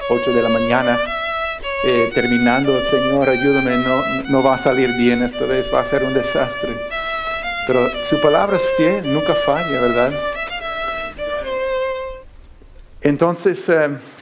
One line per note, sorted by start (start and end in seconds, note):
0.00 0.80 C#5
0.80 1.05 D5
1.05 1.59 E5
1.62 2.10 C#5
2.10 2.64 F#5
2.64 3.17 D5
3.21 3.68 G5
3.68 4.21 E5
4.24 5.30 F#5
5.32 6.90 D5
6.90 7.43 E5
7.43 7.69 F5
7.70 7.94 E5
7.94 8.47 D5
8.47 9.00 C5
9.04 9.55 D5
9.55 10.08 E5
10.10 10.35 D5
10.35 10.48 E5
10.49 10.60 F5
10.60 11.13 E5
11.17 11.43 D5
11.43 12.23 C5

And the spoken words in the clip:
8 de la mañana, eh, terminando, Señor, ayúdame, no, no va a salir bien esta vez, va a ser un desastre. Pero su palabra es fiel, nunca falla, ¿verdad? Entonces,